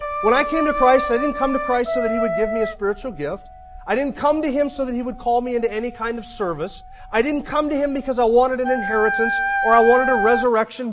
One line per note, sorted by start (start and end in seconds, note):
0.00 1.79 D5
1.84 2.73 E5
2.73 8.63 F#5
8.63 10.45 G5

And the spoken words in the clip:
When I came to Christ, I didn't come to Christ so that He would give me a spiritual gift. I didn't come to Him so that He would call me into any kind of service. I didn't come to Him because I wanted an inheritance or I wanted a resurrection